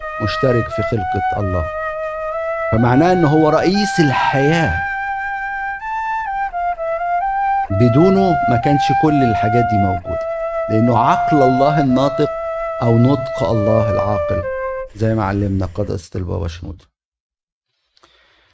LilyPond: \new Staff \with { instrumentName = "flute" } { \time 4/4 \tempo 4 = 129 dis''4. e''8 fis''4 dis''4~ | dis''4 e''4 fis''2 | g''1~ | g''8 a''4 g''8 f''8 e''8 f''8 g''8~ |
g''8 e''4 f''4 g''4 f''8~ | f''4. e''2 f''8~ | f''4. e''2~ e''8~ | e''4 d''2 c''4 | }